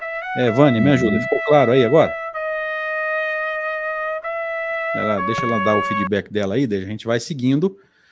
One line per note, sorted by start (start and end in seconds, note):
0.00 0.21 E5
0.21 0.45 F#5
0.46 2.34 E5
2.34 4.21 D#5
4.23 5.16 E5
5.16 6.07 C#5